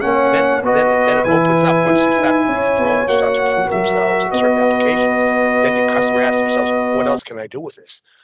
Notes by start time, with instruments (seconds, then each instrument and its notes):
0.00 tuba A#3, trombone C#4, horn C#5, trumpet F#5
0.62 tuba B3, trombone F#4, horn B4, trumpet D#5
1.24 tuba E3, trombone E4, trumpet G#5
1.86 tuba E4
2.16 tuba D#4
2.46 tuba C#4, horn C#5
2.77 tuba B3
3.07 tuba A#3, trombone F#4, trumpet F#5
3.66 tuba F#3, horn A#4, trumpet E5
4.30 tuba B3, horn B4, trumpet D#5